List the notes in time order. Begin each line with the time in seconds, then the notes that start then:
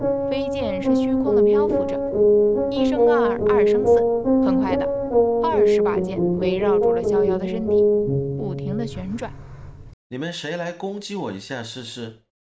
0.00 C#4
0.84 C4
1.25 G#3
1.69 C#4
2.13 G#3
2.55 C#4
2.76 C4
2.96 A#3
3.40 G#3
3.84 A#3
4.24 C4
4.69 C#4
5.10 A#3
5.51 G#3
5.94 F#3
6.17 F3
6.39 F#3
6.60 G#3
6.81 A#3
7.03 G#3
7.24 F#3
7.66 G#3
8.06 C#3